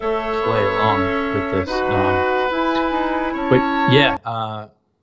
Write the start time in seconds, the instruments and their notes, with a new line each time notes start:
0.00 bassoon A3, clarinet A4, oboe C#5, flute E5
0.41 bassoon B3
0.83 bassoon C#4
1.65 bassoon D#4, clarinet F#4, oboe B4, flute F#5
2.49 clarinet E4, bassoon E4, flute G#5
2.91 bassoon D#4
3.33 bassoon C#4, oboe C#5, flute A5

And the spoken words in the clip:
play along with this. Um, but yeah, uh,